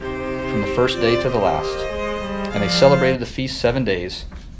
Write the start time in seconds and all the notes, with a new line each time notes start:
0.00 C3 D#4 G4 C5
0.64 C4
0.93 F4 D5
1.25 G4 C5 D#5
1.60 A#3
1.88 G#3 G#4
2.20 G3
2.50 F3 D5 F5
2.85 C5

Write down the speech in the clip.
from the first day to the last. And they celebrated the feast seven days,